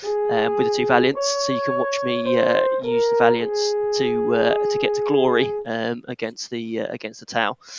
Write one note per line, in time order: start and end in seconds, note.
0.02 1.13 G#4
1.13 2.25 C#5
2.25 2.81 C5
2.84 3.39 A#4
3.39 5.66 G#4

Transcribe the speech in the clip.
um, with the two valiants. So you can watch me uh, use the valiants to uh, to get to glory um, against the uh, against the Tau.